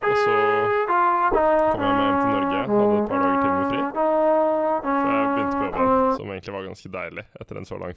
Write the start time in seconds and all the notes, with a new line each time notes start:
0.02 G#4
0.87 F4
1.34 D#4
1.77 C#4
2.66 G#3
3.09 C#4
3.94 D#4
4.82 C#4
5.77 C4